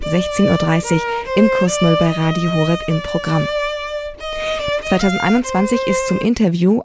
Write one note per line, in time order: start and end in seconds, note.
0.02 0.82 D5
0.82 1.24 A#4
1.25 1.67 C5
1.67 2.08 D5
2.08 2.89 D#5
2.89 4.14 D5
4.20 4.59 D#5
4.59 4.80 D5
4.81 4.99 D#5
4.99 5.41 F5
5.42 6.26 C5